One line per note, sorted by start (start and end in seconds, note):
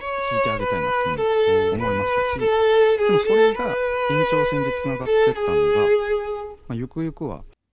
0.00 0.59 C#5
0.59 1.16 B4
1.16 1.76 A4
1.79 2.38 B4
2.39 2.98 A4
2.98 3.25 G#4
3.25 3.54 A4
3.54 5.03 B4
5.05 5.35 A4
5.35 6.54 G#4